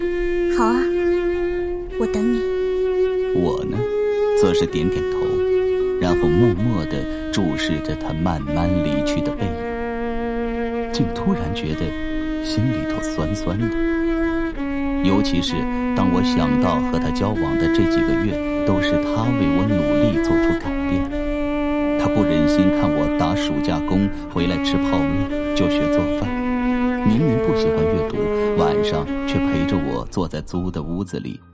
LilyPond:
\new Staff \with { instrumentName = "viola" } { \time 4/4 \tempo 4 = 64 f'2 fis'2 | gis'4 fis'4. f'8 dis'4~ | dis'4 d'4 ais2~ | ais8 dis'2 e'4 cis'8~ |
cis'8 b2 e'4 d'8~ | d'8 cis'8 d'8 e'8 cis'8 d'4.~ | d'2 cis'4 d'4 | b4 a4 gis4 cis'4 | }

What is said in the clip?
：“好啊，我等你。”我呢，则是点点头，然后默默的注视着他慢慢离去的背影，竟突然觉得心里头酸酸的。尤其是当我想到和他交往的这几个月都是他为我努力做出改变，他不忍心看我打暑假工回来吃泡面就学做饭，明明不喜欢阅读，晚上却陪着我坐在租的屋子里